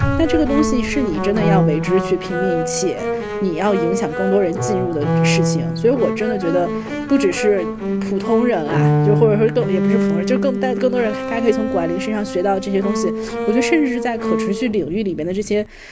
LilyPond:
\new Staff \with { instrumentName = "double bass" } { \time 4/4 \tempo 4 = 131 cis'8 b8 a4 gis8 fis8 e4 | fis4 b4. ais8 gis4 | ais4 b4 b,4 e4~ | e4 a8 b8 cis'8 a8 d'8 cis'8 |
b8 a8 g4 a4 d4~ | d4 g2. | c'1 | a4 ais2 a4 | }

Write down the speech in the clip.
那这个东西是你真的要为之去拼命，且你要影响更多人进入的事情。所以我真的觉得，不只是普通人啊，就或者说更也不是普通人，就更带更多人，大家可以从谷爱凌身上学到这些东西。我觉得，甚至是在可持续领域里面的这些